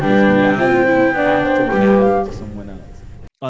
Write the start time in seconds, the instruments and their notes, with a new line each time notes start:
0.00 double bass G3, viola D4, horn B4, flute G5
0.56 double bass C4, viola F4, horn C5
0.86 viola E4
1.12 double bass B3, viola D4, horn D5
1.43 horn C5
1.70 double bass G3, viola G4, horn B4
1.99 flute F5